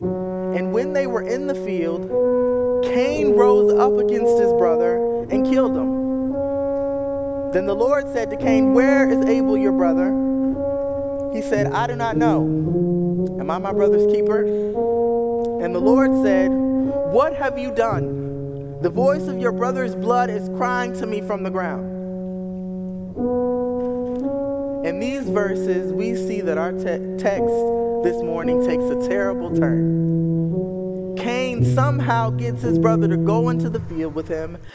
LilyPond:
\new Staff \with { instrumentName = "tuba" } { \time 4/4 \tempo 4 = 57 fis2 b4 gis4 | ais4 c'4 cis'2 | c'2 cis'4 cis8 dis8 | f8 fis8 gis4 ais4 c'4 |
cis'4 cis4 fis2~ | fis2 b4 cis'4 | fis2 ais4 b4 | e4 fis4 b,4 e4 | }